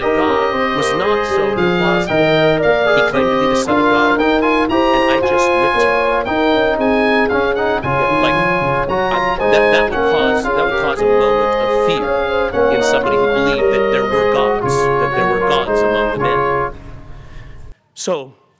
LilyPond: <<
  \new Staff \with { instrumentName = "oboe" } { \time 4/4 \tempo 4 = 115 dis''2. f''4 | g''4 f''4 dis''4 f''4 | g''8 gis''8 ais''4 gis''2 | g''4 gis''4 f''8 fis''8 gis''4~ |
gis''4 ais''4 gis''4 fis''4 | f''4 dis''2 f''4 | fis''4 f''4 dis''2 | cis''2 c''4 cis''4 | }
  \new Staff \with { instrumentName = "horn" } { \time 4/4 ais'4 c''2~ c''8 d''8 | dis''4 d''4 c''4 ais'4~ | ais'4 c''2 cis''4 | ais'4 gis'2 cis''4~ |
cis''2 c''4 ais'4 | gis'8 ais'8 c''2 cis''8 c''8 | cis''2. c''4 | gis'4 ais'4 gis'2 | }
  \new Staff \with { instrumentName = "trombone" } { \time 4/4 g'2 gis'2 | ais'4. gis'8 g'4 f'4 | dis'8 f'8 g'4 f'2 | dis'2 cis'8 dis'8 f'4~ |
f'4 fis'8 f'8 dis'4 cis'8 dis'8 | f'8 g'8 gis'2. | cis'8 dis'8 f'8 cis'8 ais'4 gis'8 fis'8 | f'4 fis'8 f'8 dis'4 f'4 | }
  \new Staff \with { instrumentName = "tuba" } { \time 4/4 dis'8 cis'8 c'8 ais8 gis8 g8 f4 | dis4 ais4 c'4 d'4 | dis'4 e'4 f'4 ais4 | dis'8 cis'8 c'4 cis'4 cis8 dis8 |
f8 cis8 fis4 gis4 ais8 c'8 | cis'4 gis2 cis'4 | ais4 gis4 g4 gis4 | cis4 fis4 gis4 cis4 | }
>>